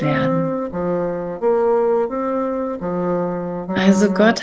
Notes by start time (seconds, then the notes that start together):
0.00 C4
0.71 F3
1.40 A#3
2.08 C4
2.80 F3
3.67 F#3